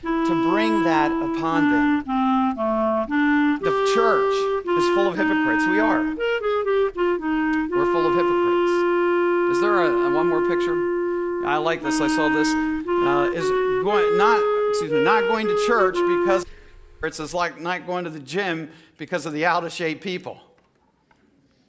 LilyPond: \new Staff \with { instrumentName = "clarinet" } { \time 4/4 \tempo 4 = 117 e'2. d'4 | c'4 a4 d'4 g'4~ | g'4 f'4 dis'2 | ais'8 gis'8 g'8 f'8 dis'4 f'4~ |
f'1~ | f'2. dis'4~ | dis'4 f'4 fis'4 gis'4~ | gis'4 ais'4 gis'8. fis'16 f'4 | }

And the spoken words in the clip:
to bring that upon them. The church is full of hypocrites. We are. We're full of hypocrites. Is there a, a one more picture? I like this. I saw this. Uh, is going not excuse me not going to church because it's like not going to the gym because of the out of shape people.